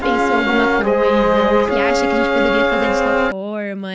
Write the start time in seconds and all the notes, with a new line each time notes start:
0.00 C#4 F4 G#4 F5
0.45 F#4 A#4
0.83 G#3 G#4 C5 D#5
1.67 C#4 C#5 F5
2.69 C4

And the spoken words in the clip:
pensou alguma coisa ou que acha que a gente poderia fazer de tal forma.